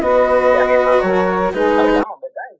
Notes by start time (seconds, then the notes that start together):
0.00 B3 F#4 B4 D#5
1.01 F#3 A#4 C#5
1.53 G#3 D#4 G#4 B4